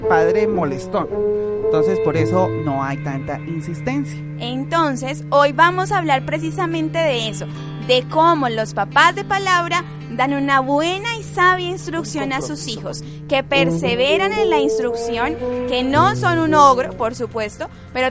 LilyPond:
\new Staff \with { instrumentName = "tuba" } { \time 4/4 \tempo 4 = 113 a4 fis4 gis4 a4 | a,4 d2.~ | d1~ | d1~ |
d1~ | d1~ | d4. e8 fis8 g8 a4 | ais4 b4 b,4 fis4 | }